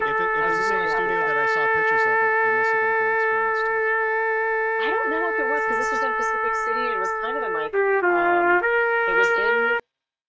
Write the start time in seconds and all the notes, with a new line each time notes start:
0.00 A4
7.73 G4
8.02 F4
8.61 A#4